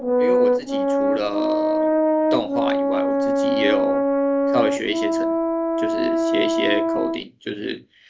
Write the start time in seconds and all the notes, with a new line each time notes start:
0.00 B3
0.61 C#4
1.22 D#4
2.42 C#4
4.83 E4